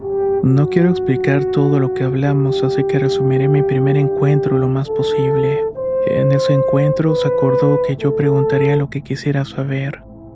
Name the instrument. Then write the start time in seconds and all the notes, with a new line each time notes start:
horn
0.00 G4
0.45 F#4
2.24 G4
4.85 A4
5.75 C5
7.04 B4
7.99 A4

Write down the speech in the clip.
No quiero explicar todo lo que hablamos, así que resumiré mi primer encuentro lo más posible. En ese encuentro se acordó que yo preguntaría lo que quisiera saber,